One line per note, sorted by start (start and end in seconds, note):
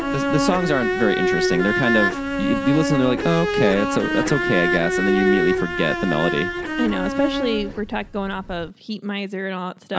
0.00 0.53 C#4
0.55 1.60 F#4
1.60 2.11 F4
2.11 3.18 C#4
3.20 3.73 G#4
3.74 4.00 C#4
4.00 4.27 D#4
4.29 4.80 F4
4.80 5.58 F#4
5.58 6.64 F4
6.66 6.89 D#4
6.89 7.68 C#4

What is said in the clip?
The, the songs aren't very interesting. They're kind of you, you listen. and They're like, oh, okay, that's o- that's okay, I guess, and then you immediately forget the melody. I know, especially if we're talk- going off of Heat Miser and all that stuff.